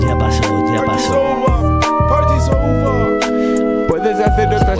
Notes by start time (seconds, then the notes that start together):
0.00 C5
1.60 D5
2.36 E5
3.95 F#5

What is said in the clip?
ya pasó, ya pasó. Puedes hacer otras